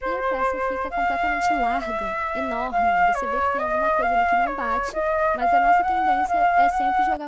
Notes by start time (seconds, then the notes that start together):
0.01 C5
0.90 F5
1.80 E5
2.71 F5
3.14 C#5
3.59 D#5
4.02 F5
4.46 C#5
4.93 D#5
5.39 F5
5.82 F#5
6.28 F5
6.70 F#5